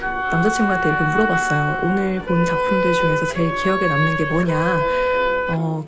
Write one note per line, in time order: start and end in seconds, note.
0.00 2.22 F#4
2.26 3.34 B4
3.34 4.45 C#5
4.47 5.57 B4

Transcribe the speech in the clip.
남자친구한테 이렇게 물어봤어요. 오늘 본 작품들 중에서 제일 기억에 남는 게 뭐냐? 어,